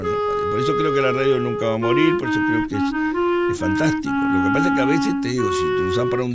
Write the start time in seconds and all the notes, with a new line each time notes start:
0.01 G#4
1.79 F4
2.21 D#4
2.70 C#4
2.90 D#4
3.13 F4
3.57 D#4
4.02 C#4
5.34 F#4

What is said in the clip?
en la radio. Por eso creo que la radio nunca va a morir, por eso creo que es, es fantástico. Lo que pasa es que a veces te digo, si te usan para un